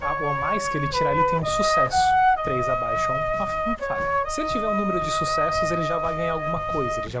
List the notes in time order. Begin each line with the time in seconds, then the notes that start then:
0.01 C#5
0.92 B4
1.41 D#5
1.90 F#5
2.36 D#5
3.79 C#5
4.24 D#5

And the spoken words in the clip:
ou mais que ele tirar, ele tem um sucesso. 3 abaixo é uma, uma, falha. Se ele tiver um número de sucessos, ele já vai ganhar alguma coisa, ele já